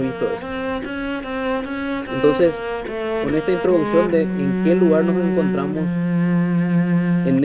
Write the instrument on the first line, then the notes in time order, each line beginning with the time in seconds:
cello
0.00 A#3
0.41 C4
0.84 C#4
1.23 C4
1.64 C#4
2.05 C4
2.43 A#3
2.87 A3
3.30 A#3
3.68 G#3
4.09 F#3
5.74 F3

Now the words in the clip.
visto eso. Entonces, con esta introducción de en qué lugar nos encontramos en